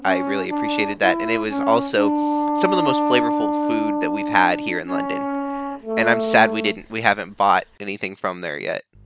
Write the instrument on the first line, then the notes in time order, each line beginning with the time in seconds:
saxophone
0.00 C#4
0.46 D4
0.97 E4
1.45 C#4
1.92 D4
4.81 C#4
5.79 A3